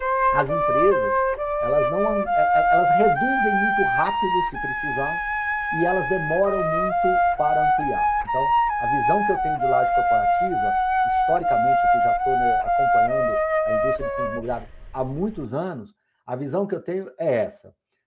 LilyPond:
\new Staff \with { instrumentName = "flute" } { \time 4/4 \tempo 4 = 133 c''4 d''4 c''4 d''4~ | d''4 f''2 g''4~ | g''4 ais''4 gis''2~ | gis''2~ gis''16 dis''4 f''8.~ |
f''16 fis''4 gis''4 ais''4 gis''8.~ | gis''8. fis''8 f''2 fis''8.~ | fis''4~ fis''16 f''4.~ f''16 fis''4 | f''4 dis''2 cis''4 | }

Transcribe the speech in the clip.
as empresas elas não elas reduzem muito rápido se precisar e elas demoram muito para ampliar. Então, a visão que eu tenho de laje corporativa, historicamente, aqui já estou né, acompanhando a indústria de fundos imobiliários há muitos anos, a visão que eu tenho é essa: